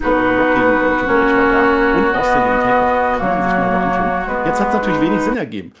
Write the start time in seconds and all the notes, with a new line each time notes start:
0.00 B3 D#4 F#4 B4
1.05 A#3 C#4 C#5
2.12 B3 D#5
3.18 F#3 A#3
3.25 C#5
4.26 G#3 B3 B4
4.82 D#4